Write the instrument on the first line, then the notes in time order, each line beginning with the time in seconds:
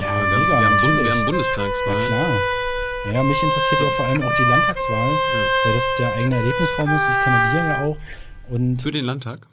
oboe
0.00 D5
1.31 C5
1.57 B4
3.13 C5
4.20 D5
4.75 C5
6.30 B4
6.85 G4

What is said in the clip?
Ja, wir, mega, haben, wir, haben Bund, wir haben Bundestagswahl. Na klar. Naja, mich interessiert ja vor allem auch die Landtagswahl, ja. weil das der eigene Erlebnisraum ist. Ich kandidiere ja auch. Und Für den Landtag?